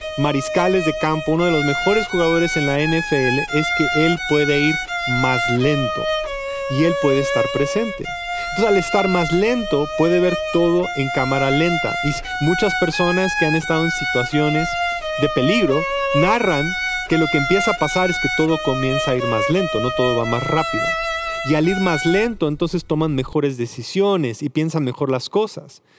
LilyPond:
\new Staff \with { instrumentName = "violin" } { \time 4/4 \tempo 4 = 86 dis''2 f''4 fis''4 | gis''4 f''4 fis''4 f''4 | dis''4 cis''2~ cis''8 f''8~ | f''4. dis''2 f''8~ |
f''4. fis''4 gis''4 fis''8~ | fis''8 f''4 dis''4 cis''4 fis''8~ | fis''8 f''4 fis''4 dis''4 cis''8 | dis''4 e''2 fis''4 | }